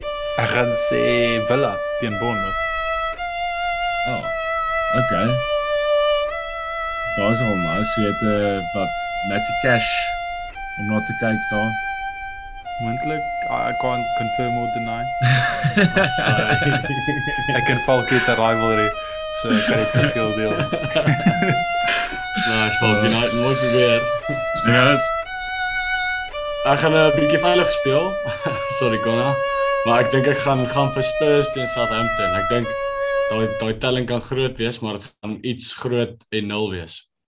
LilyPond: \new Staff \with { instrumentName = "violin" } { \time 4/4 \tempo 4 = 57 d''2 e''4 f''4 | e''4 d''4 e''2 | f''2 g''2 | f''2. fis''4 |
gis''4 fis''8 e''8 dis''2 | f''4 fis''4 d''4 e''4 | fis''4 d''2 cis''4~ | cis''4 dis''4 e''4 cis''4 | }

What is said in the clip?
ek gaan sê Villa teen Bournemouth. Oh. Okay. Daar's maar as jy het uh, wat Matty Cash om na te kyk daar. Moontlik, I can't confirm or deny. ek kan falk het 'n rivalry, so ek kan dit te veel deel. nou, ek sal dit nou mooi probeer. Ja, yes. ek gaan 'n bietjie veilig speel. Sorry, Konna. Maar ek dink ek gaan gaan vir Spurs teen Southampton. Ek dink daai daai telling kan groot wees, maar dit gaan iets groot en nul wees.